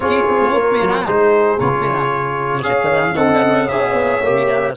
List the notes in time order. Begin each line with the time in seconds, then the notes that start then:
0.00 C#4 F4 G#4 C#5
0.28 C4
0.53 A#3 A#4
0.81 F#3
1.05 G#3 D#4 G#4 C5
1.59 C#3 F4 C#5
2.61 C#4 G#4 C#5 F5
3.14 C4 A4 D#5 F#5
3.68 C#4 G#4 C#5 E5
3.92 B3
4.22 A#3 G4